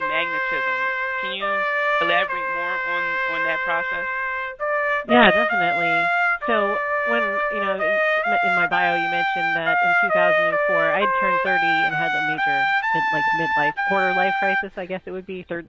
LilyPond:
\new Staff \with { instrumentName = "trumpet" } { \time 4/4 \tempo 4 = 131 c''2. d''4~ | d''4 c''2.~ | c''2 d''4 dis''4 | f''2 d''2~ |
d''4 dis''4 f''4 g''4~ | g''4 f''4 dis''4 d''4 | c''4 g''4 fis''4 g''4 | a''2 g''2 | }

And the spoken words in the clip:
magnetism. Can you elaborate more on on that process? Yeah, definitely. So when you know in, in my bio you mentioned that in 2004 I had turned 30 and had a major mid, like midlife quarter life crisis I guess it would be third